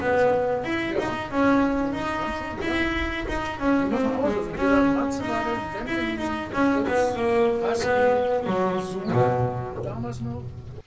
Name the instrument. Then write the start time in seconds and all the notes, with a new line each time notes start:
double bass
0.00 B3
0.63 E4
0.98 D#4
1.30 C#4
1.93 D#4
2.61 E4
3.28 D#4
3.59 C#4
3.91 C4
4.23 G#3
4.56 C#4
5.20 D#4
5.86 E4
6.18 D#4
6.52 C#4
6.87 B3
7.16 A#3
7.82 B3
8.46 F#3
9.12 B2